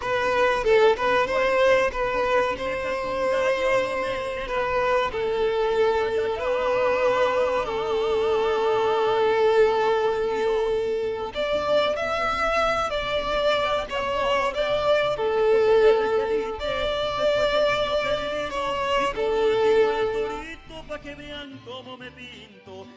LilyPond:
\new Staff \with { instrumentName = "violin" } { \time 4/4 \tempo 4 = 94 b'4 a'8 b'8 c''4 b'4 | c''2. b'4 | a'2 b'2 | a'1~ |
a'4.~ a'16 d''4 e''4~ e''16~ | e''16 d''4. cis''4 d''4 a'16~ | a'2 d''2~ | d''4 cis''4 a'2 | }